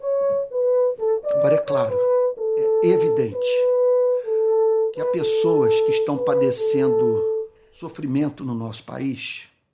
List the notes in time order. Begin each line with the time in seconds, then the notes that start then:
0.00 C#5
0.50 B4
0.98 A4
1.23 D5
1.65 C#5
1.88 B4
2.37 A4
3.31 B4
4.24 A4
4.96 B4
5.18 A4
6.14 B4
6.57 A4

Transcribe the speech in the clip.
Agora, é claro, é evidente que há pessoas que estão padecendo sofrimento no nosso país